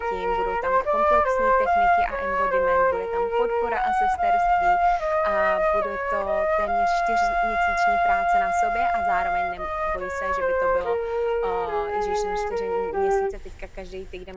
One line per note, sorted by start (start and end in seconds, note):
0.00 0.61 A#4
0.61 0.82 C5
0.85 1.25 D5
1.25 1.65 C5
1.65 2.07 F5
2.10 2.50 C#5
2.50 2.91 C5
2.91 3.74 A#4
3.74 4.16 F#5
4.17 4.99 F5
4.99 5.81 D#5
5.81 6.23 C#5
6.25 6.66 D#5
6.66 9.56 F5
9.56 9.98 D#5
9.99 10.41 C#5
10.41 10.82 C5
10.84 11.67 A#4
11.67 12.50 G#4
12.50 12.92 A#4
12.92 13.34 G4